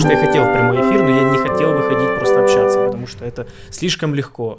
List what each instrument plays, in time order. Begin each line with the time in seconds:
0.00 tuba B3, trombone D4, horn G4, trumpet G5
0.36 trumpet F5
0.73 trombone C4, tuba C4, trumpet E5
1.46 tuba F#3, horn A4, trumpet D5
2.21 tuba G3, trombone B3, horn G4